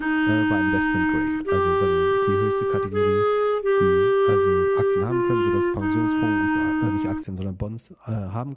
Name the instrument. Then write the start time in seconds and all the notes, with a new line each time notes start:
clarinet
0.00 D#4
1.45 G4
2.91 G#4
3.62 G4
5.07 F4
5.76 D#4